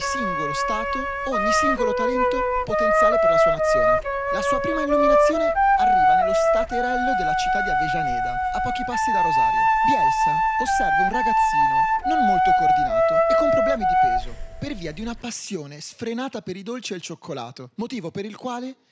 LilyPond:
\new Staff \with { instrumentName = "flute" } { \time 4/4 \tempo 4 = 135 cis''2. dis''4 | b'2 dis''4 e''4 | dis''4 cis''2 d''4 | e''8 g''8 fis''4 e''4 fis''4~ |
fis''1 | a''1 | g''4 a''2 fis''4~ | fis''4 e''2 fis''4 | }